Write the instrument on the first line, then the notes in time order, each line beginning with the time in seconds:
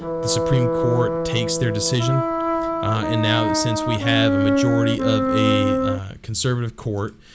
bassoon
0.00 E3
1.97 E4
3.00 D#4
4.00 C#4
4.97 C4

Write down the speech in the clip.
the Supreme Court takes their decision. Uh, and now, since we have a majority of a uh, conservative court,